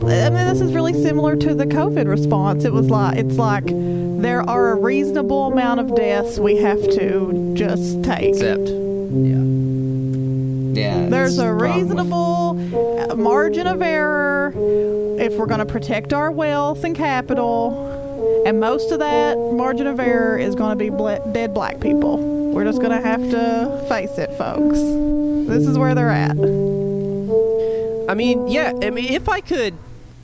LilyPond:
\new Staff \with { instrumentName = "tuba" } { \time 4/4 \tempo 4 = 66 ais,8 c8 d2 c4 | f4 g4 c'8 ais8 gis8 g8 | f4 g4 c2 | f2 ais8 gis8 fis4 |
gis4 cis2 cis'4 | a4 ais4 b4 cis'4 | d'4 b4 cis'4 d'4 | d4 g4 a4 b4 | }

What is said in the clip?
I mean, this is really similar to the COVID response. It was like it's like there are a reasonable amount of deaths we have to just take. Except, yeah. Yeah. There's a the problem with- reasonable uh, margin of error if we're going to protect our wealth and capital, and most of that margin of error is going to be ble- dead black people. We're just going to have to face it, folks. This is where they're at. I mean, yeah. I mean, if I could,